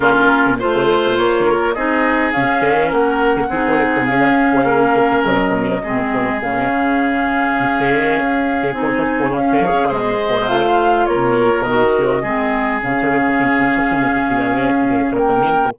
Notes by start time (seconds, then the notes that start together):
0.00 A#3 C#4 F4 A#4
0.58 A3 F4 C5
1.17 A#3 C#5
1.45 A#4
1.73 C4 D#4 G#4 D#5
2.32 C#4 F5
2.87 A#3 A#4 F#5
3.48 C4 D#4 G#4
4.06 C#4 F5
4.64 A#3 A#4
5.24 F#3 D#5
5.83 G#3 C4 G#4
6.41 C#3 C#4 F5
8.15 C#4
8.73 C4 D#4 G#5
9.32 C#4 F5
9.58 F3 G#4 C#5
9.73 C#4
9.88 G#3 C5 D#5
10.47 A3 F4 F5
11.05 A#3 A#4 C#5
11.62 D#3 F#4 D#5
12.21 G#3 C4 G#4
12.81 C#3 C#4 F5
14.57 C#4
15.11 A#3 A#4
15.18 G5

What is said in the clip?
daños que me puede producir, si sé qué tipo de comidas puedo y qué tipo de comidas no puedo comer, si sé qué cosas puedo hacer para mejorar mi condición, muchas veces incluso sin necesidad de, tratamiento,